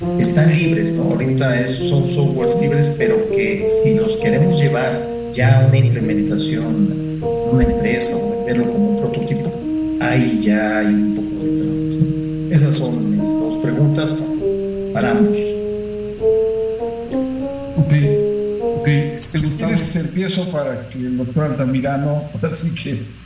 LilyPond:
\new Staff \with { instrumentName = "tuba" } { \time 4/4 \tempo 4 = 100 f4 e4 c4 f4 | ais4 a8 g8 a4 ais4~ | ais4 ais,4 dis2 | ais1 |
dis'2. dis4~ | dis2 dis'2 | g4 gis2 a4 | ais8 c'8 cis'4 gis4 ais4 | }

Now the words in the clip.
están libres, ¿no? Ahorita son softwares libres, pero que si los queremos llevar ya una implementación en una empresa o venderlo como un prototipo, ahí ya hay un poco de trabas. Esas son mis dos preguntas para, ambos. Ok, ok. Este, empiezo para que el doctor Altamirano, así que